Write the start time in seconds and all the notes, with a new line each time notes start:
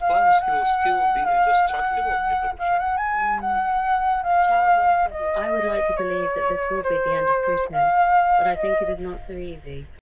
0.00 F5
0.40 F#5
1.25 F5
1.67 F#5
2.59 F5
2.79 F#5
2.97 G#5
3.40 F#5
4.23 F5
5.10 D#5
5.96 C#5
6.83 C5
7.72 F5
8.55 D#5